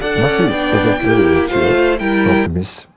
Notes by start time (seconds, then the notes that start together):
0.00 D4 A4 D5 F#5
0.25 C#4
0.49 B3 D4 G5
0.99 A#3 E4 G4
1.47 A3 F4 C5 F5
1.98 G3 E4 A#4 G5